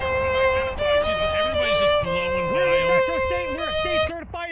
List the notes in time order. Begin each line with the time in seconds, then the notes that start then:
0.00 C5
0.78 D5
1.03 D#5
1.54 D5
2.04 C5
3.57 D#5